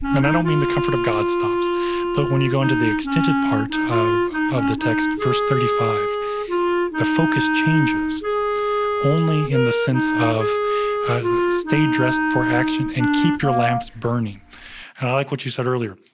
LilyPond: \new Staff \with { instrumentName = "clarinet" } { \time 4/4 \tempo 4 = 139 cis'8 dis'8 f'2.~ | f'2 dis'4 cis'4~ | cis'8 dis'8 f'4 dis'8 cis'8 dis'4 | gis'2. f'4 |
dis'2. gis'4~ | gis'2 ais'4 dis'4 | gis'2 f'4 dis'4~ | dis'2 d'4 ais4 | }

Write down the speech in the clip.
And I don't mean the comfort of God stops, but when you go into the extended part of, of the text, verse 35, the focus changes only in the sense of uh, stay dressed for action and keep your lamps burning. And I like what you said earlier.